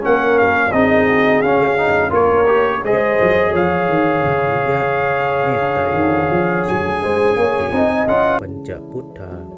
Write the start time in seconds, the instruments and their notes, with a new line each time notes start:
0.00 tuba A#3, trombone C#4, horn A#4, trumpet F#5
0.38 trumpet F5
0.72 tuba C4, trombone D#4, horn G#4, trumpet D#5
1.41 tuba C#4, trombone C#4, trumpet F5
1.77 trombone D#4
2.09 tuba A#3, trombone F4, horn A#4, trumpet C#5
2.46 trombone G4
2.83 tuba G#3, trombone G#4, horn C5, trumpet D#5
3.21 tuba F#3
3.51 tuba F3, horn C#5, trumpet F5
3.88 tuba D#3
4.22 tuba C#3
5.93 tuba D#3
6.30 tuba F3
6.67 tuba F#3, trumpet G#5
7.02 tuba G#3, horn C5
7.35 tuba A#3, horn C#5
7.71 tuba C4, trombone D#4, horn D#5
8.07 tuba C#4, trombone F4, trumpet F#5